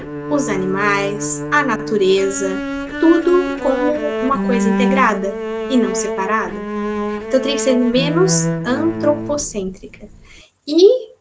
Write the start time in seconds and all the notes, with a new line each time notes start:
0.00 D3
2.17 C#4
2.90 D4
3.23 C#4
3.58 B3
3.96 A3
4.34 G3
5.03 A3
6.50 G#3
7.21 A3
7.96 E3
8.65 A2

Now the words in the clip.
os animais, a natureza, tudo como uma coisa integrada e não separada. Então teria que ser menos antropocêntrica. E